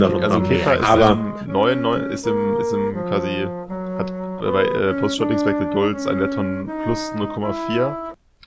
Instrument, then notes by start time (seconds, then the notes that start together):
bassoon
0.00 F3
0.36 F#3
0.74 G#3
1.45 C#4
2.22 A#3
2.92 F3
3.68 F#3
4.43 B3
4.83 C#4
5.17 D4
5.91 C#4
6.65 D#4
7.42 E4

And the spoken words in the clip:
davon also haben. Kepa ist aber im neuen, neuen, ist im, ist im quasi, hat bei äh, Post-Shot Expected Goals ein Letton plus 0,4.